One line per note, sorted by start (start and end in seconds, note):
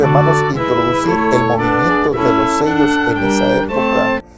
0.00 0.53 D3
0.00 0.53 F#4
0.00 0.54 A4
0.00 0.54 D5
0.53 1.05 G#3
0.53 1.56 E4
0.53 1.04 B4
0.53 1.07 E5
1.04 1.60 A3
1.04 1.82 A4
1.04 1.58 C#5
1.56 2.12 B3
1.56 2.09 D4
1.56 2.10 D5
1.84 2.10 G#4
2.12 2.64 C#4
2.12 2.65 E4
2.12 3.20 A4
2.12 2.65 E5
2.64 3.16 D4
2.64 3.71 D4
2.64 3.14 F#5
3.14 3.69 G3
3.14 3.68 A#4
3.14 3.67 G5
3.68 4.20 A3
3.68 4.20 C4
3.68 4.20 C5
3.68 4.20 A5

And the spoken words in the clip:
hermanos, introducir el movimiento de los sellos en esa época,